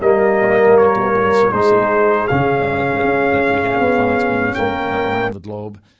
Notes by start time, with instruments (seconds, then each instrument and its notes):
0.00 tuba G3, trombone A#3, horn A#4, trumpet D#5
0.77 trumpet C#5
1.51 tuba G#3, trombone D#4, horn G#4, trumpet C5
2.27 tuba C#3, trombone C#4, trumpet F5
3.03 tuba C#4
3.79 tuba B3
4.54 tuba A#3, horn A#4, trumpet G5